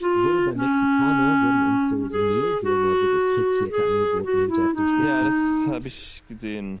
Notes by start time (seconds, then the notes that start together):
0.00 F4
0.54 C#4
2.10 G#4
2.62 F#4
3.69 G#4
4.23 F#4
4.48 E4
4.73 D#4